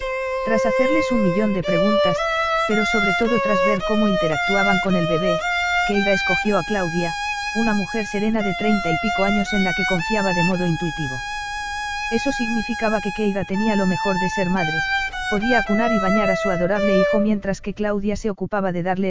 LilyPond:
\new Staff \with { instrumentName = "violin" } { \time 4/4 \tempo 4 = 111 c''2. d''4 | e''4 f''4 cis''4 dis''4 | f''4 dis''4 f''4 g''4 | gis''2.~ gis''8 f''8~ |
f''4. fis''4 a''4 gis''8~ | gis''1~ | gis''4 a''2 g''4 | fis''8 g''8 e''2 d''4 | }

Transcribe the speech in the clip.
Tras hacerles un millón de preguntas, pero sobre todo tras ver cómo interactuaban con el bebé, Keira escogió a Claudia, una mujer serena de treinta y pico años en la que confiaba de modo intuitivo. Eso significaba que Keira tenía lo mejor de ser madre, podía acunar y bañar a su adorable hijo mientras que Claudia se ocupaba de darle